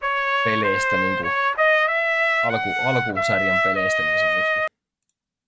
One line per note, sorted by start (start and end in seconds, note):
0.01 0.63 C#5
0.63 1.23 C5
1.23 1.54 C#5
1.57 1.88 D#5
1.88 2.49 E5
2.49 3.12 F#5
3.15 3.75 E5
3.75 4.68 D#5